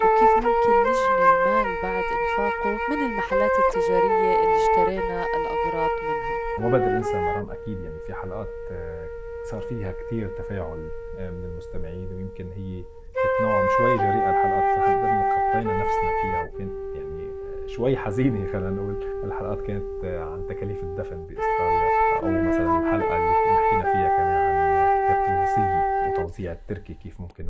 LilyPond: \new Staff \with { instrumentName = "flute" } { \time 4/4 \tempo 4 = 73 a'8 ais'8 c''4 ais'2 | c''8 ais'8 a'4 ais'2 | fis'8 gis'8 ais'2.~ | ais'1 |
c''4 g'2 a'4 | g'1~ | g'2 a'4 e'4 | a'4 g'2. | }